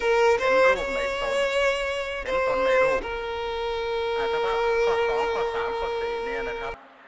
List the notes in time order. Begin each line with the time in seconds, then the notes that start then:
0.00 A#4
0.38 C5
0.75 C#5
2.26 C5
3.01 A#4